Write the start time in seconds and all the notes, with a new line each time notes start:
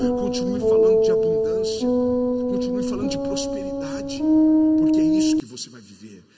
0.00 B3
0.59 A3
1.80 B3
3.01 C#4
4.19 D#4